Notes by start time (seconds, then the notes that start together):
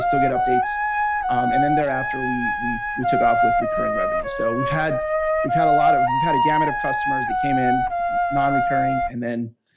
0.00 F5
0.32 F#5
0.61 G#5
1.22 F#5
1.85 G#5
3.02 F5
3.61 D#5
4.22 C#5
4.86 D#5
5.47 F5
6.07 A#5
6.67 G#5
7.28 F#5
7.89 F5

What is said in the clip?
still get updates, um, and then thereafter we we we took off with recurring revenue. So we've had we've had a lot of we've had a gamut of customers that came in non-recurring, and then